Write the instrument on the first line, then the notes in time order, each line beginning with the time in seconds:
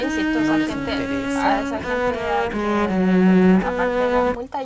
cello
0.00 D#4
0.69 C#4
1.83 B3
2.14 A#3
2.52 G#3
2.88 F#3
3.62 B3